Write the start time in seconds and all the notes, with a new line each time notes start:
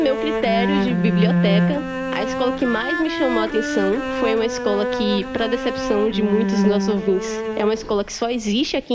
0.00 A3
0.44 G3
0.89 F3
1.74 C4
2.61 F4
3.05 E4
3.49 D4
3.96 C4
4.37 B3
5.22 C4
6.10 G3
6.96 A3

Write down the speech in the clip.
meu critério de biblioteca, a escola que mais me chamou a atenção foi uma escola que, para decepção de muitos dos nossos ouvintes, é uma escola que só existe aqui